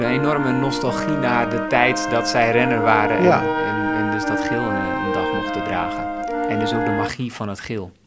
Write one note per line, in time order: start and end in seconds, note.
0.00 0.83 A#2
0.00 0.85 D4
0.00 0.85 F4
0.00 0.86 A#4
0.84 1.67 G3
0.84 2.53 D#4
0.84 1.68 A#4
0.84 1.70 D#5
1.68 2.51 G#3
1.68 2.51 C5
1.68 3.34 F5
2.51 3.35 A#3
2.51 3.35 D4
2.51 4.59 A#4
3.34 3.76 D#3
3.34 6.27 D#4
3.34 5.42 G5
3.76 4.18 D#4
4.20 4.60 D4
4.59 5.02 C4
4.59 6.26 C5
5.03 5.41 A#3
5.41 6.24 G#3
5.41 7.09 F5
6.26 7.09 A#3
6.26 7.09 D4
6.26 6.68 A#4
6.70 7.09 G#4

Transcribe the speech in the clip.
Een enorme nostalgie naar de tijd dat zij renner waren. En, Ja. en, en dus dat geel een, een dag mochten dragen. En dus ook de magie van het geel.